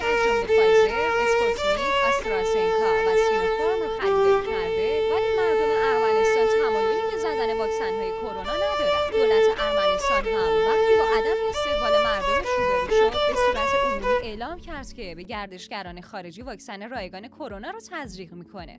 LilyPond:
\new Staff \with { instrumentName = "violin" } { \time 4/4 \tempo 4 = 135 ais'4 a'4 ais'4. d''8 | cis''4 a'2.~ | a'4 g'4 a'2~ | a'1~ |
a'2. d''4~ | d''8 a'4 d''4 cis''8 a'4~ | a'2 d''4. cis''8 | b'4 a'8 d''8 b'8 cis''4 b'8 | }